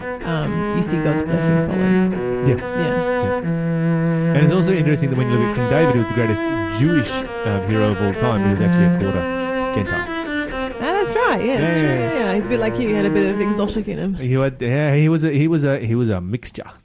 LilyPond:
\new Staff \with { instrumentName = "cello" } { \time 4/4 \tempo 4 = 140 b8 ais8 gis4 dis4 e4 | fis4 b,4 b2 | e1 | gis4 b4 e'2 |
d'8 c'8 ais4 c'8 ais8 a8 g8 | f4 c'2 f'8 e'8 | d'8 c'8 ais2 dis'4 | ais4 ais,4 dis4 gis4 | }